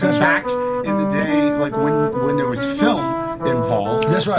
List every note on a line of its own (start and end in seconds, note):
0.00 0.41 D4
0.42 0.84 B3
0.85 1.26 G3
1.26 1.69 D4
1.71 2.11 A3
2.11 2.54 B3
2.54 2.75 C#4
2.77 2.95 D4
2.95 3.37 E4
3.39 3.81 E3
3.84 4.23 A3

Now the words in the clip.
That's and right. Back in the day, like when when there was film involved, That's right.